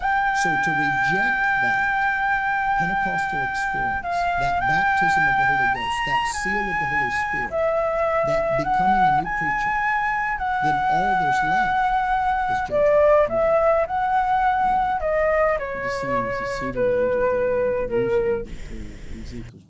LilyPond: \new Staff \with { instrumentName = "flute" } { \time 4/4 \tempo 4 = 104 g''1~ | g''2. f''4 | g''2 ais''4 gis''4~ | gis''4 e''2 fis''4 |
gis''2 fis''2~ | fis''2 d''4 e''4 | fis''2 dis''4 cis''4~ | cis''4 b'2 ais'4 | }